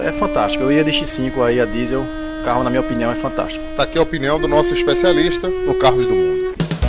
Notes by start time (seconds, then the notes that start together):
0.00 D4
1.07 D#4
4.36 F4
5.43 F#4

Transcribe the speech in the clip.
É fantástico. Eu ia de X5 aí a diesel. O carro, na minha opinião, é fantástico. Tá aqui a opinião do nosso especialista no Carros do Mundo.